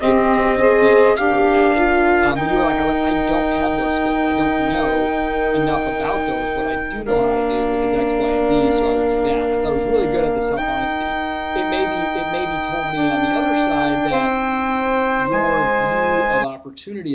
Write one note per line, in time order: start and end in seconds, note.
0.00 1.18 C4
0.00 0.58 C4
0.00 0.58 G4
0.00 1.16 D#5
0.58 1.17 G#4
0.58 1.17 C5
1.16 2.36 D4
1.16 1.76 G4
1.16 14.10 A#4
1.16 2.34 F5
1.76 2.34 F4
2.34 7.04 D#4
2.34 4.71 D#4
2.34 7.05 G5
4.71 7.05 D#3
7.05 10.58 A#3
7.05 10.59 D4
7.05 10.57 F5
10.57 12.93 D#4
10.57 16.44 D#4
10.57 15.27 G5
12.95 14.10 D4
14.10 15.28 C4
14.10 16.44 C5
15.31 16.44 G#3
15.31 16.44 G#5